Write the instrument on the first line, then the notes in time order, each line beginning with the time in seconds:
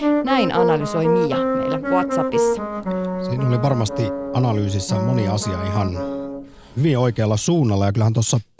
bassoon
0.00 D4
0.24 C4
0.54 A#3
0.78 G#3
1.02 A#3
1.30 C4
1.81 C#4
2.07 C4
2.31 A#3
2.56 G#3
2.84 F#3
3.35 G#3
3.86 C#3
4.87 F#3
5.40 G#3
5.91 C#3